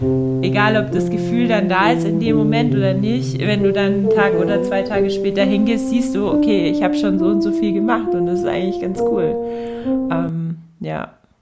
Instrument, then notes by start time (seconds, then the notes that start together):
tuba
0.00 C3
0.90 F3
1.79 E3
2.25 D3
2.67 C3
3.58 G3
4.03 A3
4.47 B3
4.94 G3
5.38 C4
6.29 D4
7.16 E4
8.05 F4
8.96 A#3
9.84 C4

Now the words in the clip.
egal ob das Gefühl dann da ist in dem Moment oder nicht, wenn du dann einen Tag mhm. oder zwei Tage später hingehst, siehst du, okay, ich habe schon so und so viel gemacht und das ist eigentlich ganz cool. Ähm, ja.